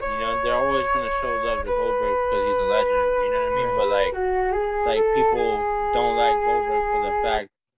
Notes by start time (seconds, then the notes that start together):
0.00 C#5
1.66 B4
4.12 F#4
4.52 G#4
4.94 A4
5.35 G#4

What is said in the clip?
You know, they're always gonna show love to Goldberg because he's a legend. You know what I mean? Right. But like like people don't like Goldberg for the fact